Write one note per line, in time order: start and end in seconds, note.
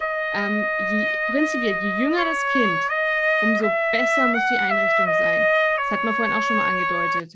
0.00 2.16 D#5
2.17 2.88 C#5
2.88 3.61 D#5
3.62 4.34 E5
4.34 4.70 F#5
4.70 5.06 E5
5.06 5.77 D#5
5.77 7.20 C#5